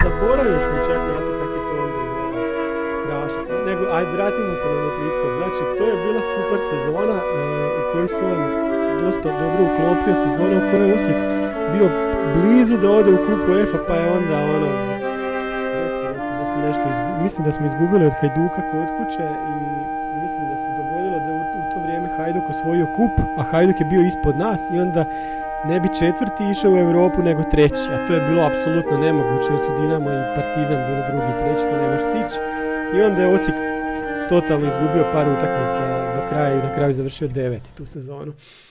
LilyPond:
<<
  \new Staff \with { instrumentName = "flute" } { \time 4/4 \tempo 4 = 52 e''4 b'4 cis''4 d''4~ | d''4 cis''4 d''4 e''4 | fis''4 e''2 d''4~ | d''4 dis''4 f''4 g''4~ |
g''1~ | g''1 | gis''4 g''4 f''2 | g''2 f''2 | }
  \new Staff \with { instrumentName = "clarinet" } { \time 4/4 gis'2 ais'4 b'4~ | b'4 cis''4 b'4 a'8 g'8 | fis'4 b'4 a'8 g'8 fis'4 | b'4 c''4 ais'2~ |
ais'1~ | ais'1 | c''4 g'4 c''4 ais'4~ | ais'2 a'2 | }
  \new Staff \with { instrumentName = "cello" } { \time 4/4 b4 e'2 fis'4~ | fis'2. e'4 | d'2 cis'4 d'4 | g'2 f'4 dis'4~ |
dis'1~ | dis'1~ | dis'2. d'4 | dis'4. d'16 dis'16 c'2 | }
  \new Staff \with { instrumentName = "bassoon" } { \time 4/4 e2 cis4 b,4 | b4 ais4 b4 cis'4 | d'4 g4 a4 d4 | g4 c'4 d'4 dis'4~ |
dis'4 dis2.~ | dis2 dis'4 d'4 | c'4 ais4 gis4 ais4 | dis2 f2 | }
>>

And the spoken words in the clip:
Zaboravio sam čak na to kako je to onda izgledalo. Strašno. E, Nego, ajde, vratimo se na Metlickog. Znači, to je bila super sezona e, u kojoj se on dosta dobro uklopio. Sezona u kojoj je Osijek bio blizu da ode u kupu EFA, pa je onda ono... Desilo se da su nešto izgubili, mislim da smo izgubili od Hajduka kod kuće i mislim da se dogodilo da je u, u to vrijeme Hajduk osvojio kup, a Hajduk je bio ispod nas i onda ne bi četvrti išao u Europu nego treći, a to je bilo apsolutno nemoguće jer su Dinamo i Partizan bili drugi i treći, to ne može stići. I onda je Osijek totalno izgubio par utakmica do kraja i na kraju završio deveti tu sezonu.